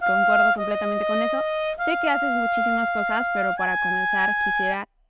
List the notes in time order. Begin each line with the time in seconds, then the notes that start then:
0.00 F5
0.56 D#5
1.77 F5
3.57 G#5